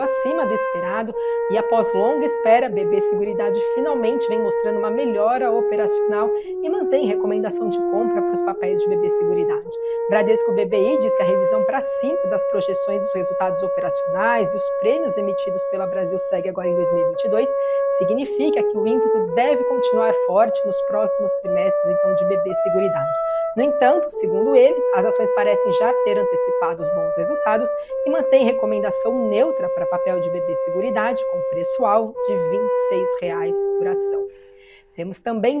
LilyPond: \new Staff \with { instrumentName = "horn" } { \time 4/4 \tempo 4 = 56 c''4 ais'4. gis'8 ais'4~ | ais'4 gis'4 fis'4 f'4 | gis'4 ais'4 c''4 cis''4~ | cis''2.~ cis''8 c''8 |
cis''4 gis'8 a'8 b'4 cis''4 | d''4 e''4 d''8 a'8 b'4~ | b'4 d''4 c''2~ | c''2 b'4 g'4 | }